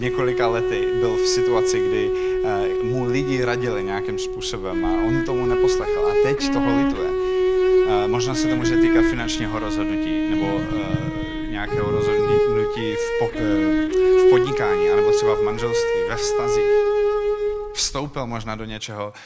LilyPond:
\new Staff \with { instrumentName = "viola" } { \time 4/4 \tempo 4 = 108 fis'1~ | fis'1~ | fis'8 e'4 fis'4 gis'4 cis'8~ | cis'8 fis'2~ fis'8 dis'8 e'8~ |
e'8 dis'2.~ dis'8~ | dis'4 gis'2 ais'4 | dis'4 fis'4 gis'2 | ais'4 gis'2. | }